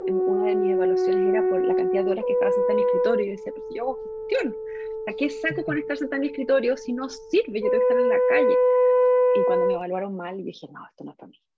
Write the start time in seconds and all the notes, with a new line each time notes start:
0.00 F#4
2.20 B4
3.27 A4
7.61 B4